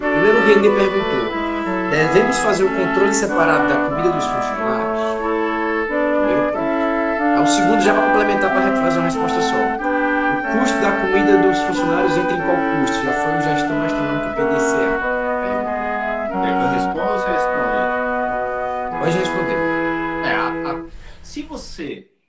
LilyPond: <<
  \new Staff \with { instrumentName = "flute" } { \time 4/4 \tempo 4 = 92 d''2 e''2~ | e''4 d''2 cis''4~ | cis''4 d''4 e''4 f''4 | g''4 e''4 fis''4 g''4~ |
g''4 fis''4 g''2 | fis''4 e''2 dis''4~ | dis''8 e''8 fis''4 dis''2~ | dis''4 b'2. | }
  \new Staff \with { instrumentName = "oboe" } { \time 4/4 a'4 b'4. a'8 gis'4 | a'4 fis'4 e'2 | a'4. gis'8 a'2 | g'2 a'4 g'4 |
a'2 b'4 a'4~ | a'4 b'4 fis'2 | gis'4 ais'4 fis'2~ | fis'4 gis'2. | }
  \new Staff \with { instrumentName = "clarinet" } { \time 4/4 fis'2 e'4 b4 | cis'4 d'4 b4 a4 | e'4 d'4 e'4 d'4~ | d'4 c'2 d'4 |
a4 d'2 e'4 | d'2 cis'4 b4~ | b4 cis'4 b2~ | b2 e'2 | }
  \new Staff \with { instrumentName = "bassoon" } { \time 4/4 d'8 cis'8 b8 a8 gis8 fis8 e4 | a4 b4 gis4 a4~ | a4 b4 cis'4 d'4 | b4 c'4 a4 b4 |
cis'4 d'4 b4 cis'4 | d'4 gis4 ais4 b4 | gis4 fis4 b2 | b,4 e2. | }
>>